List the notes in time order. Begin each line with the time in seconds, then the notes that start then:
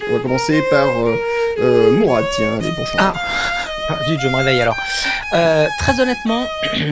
0.00 G#4
0.27 A#4
0.51 C5
1.05 A#4
1.56 G#4
2.07 C#5
2.60 D#5
3.14 F5
3.65 D#5
4.17 F5
4.71 G5
5.22 G#5
6.26 D#5